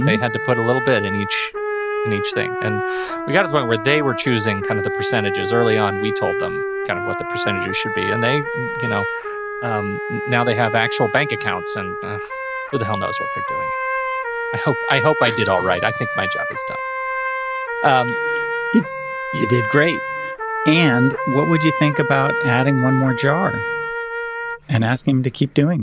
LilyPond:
\new Staff \with { instrumentName = "trumpet" } { \time 4/4 \tempo 4 = 78 a'2 gis'4 fis'4 | e'4. a'8 g'2~ | g'4 f'4 a'4 ais'4 | gis'1 |
c''8 cis''4 c''4 ais'4.~ | ais'8 d''4 c''4. ais'4~ | ais'8 c''2 a'8 ais'8 c''8~ | c''8 ais'4 a'8 ais'2 | }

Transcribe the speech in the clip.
Mhm. they had to put a little bit in each in each thing. And we got to the point where they were choosing kind of the percentages early on. We told them kind of what the percentages should be, and they, you know, um, now they have actual bank accounts, and uh, who the hell knows what they're doing. I hope I hope I did all right. I think my job is done. Um, You did great. And what would you think about adding one more jar and asking him to keep doing